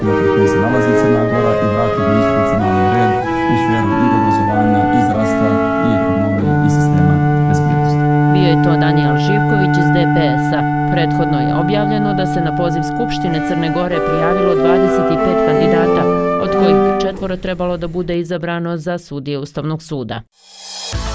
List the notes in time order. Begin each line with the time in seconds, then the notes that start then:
0.00 D#4 G4 A#4
0.07 D#4
0.66 C4 G#4 D#5
1.30 G#3 G#4 C5
1.95 C#4 C#5 E5
2.58 D#4 F#4 B4 F#5
3.21 E4 G#5
3.84 C#4 A4 A5
4.47 B3 D4 F#5
5.12 A3 C#4 E5
6.41 D3 D4 F#5
13.28 D4
13.90 B3 G4 D5
14.53 C4 E5
14.86 B3
15.17 A3 A4
15.53 G3
15.81 F3 D5
16.45 G3 B3 G4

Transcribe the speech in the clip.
pred kojim se nalazi Crna Gora i vratimo institucionalni red u sferu i obrazovanja, i zdravstva, i ekonomije, i sistema bezbjednosti. Bio je to Daniel Živković iz DPS-a. Prethodno je objavljeno da se na poziv Skupštine Crne Gore prijavilo 25 kandidata, od kojih bi četvoro trebalo da bude izabrano za sudije Ustavnog suda.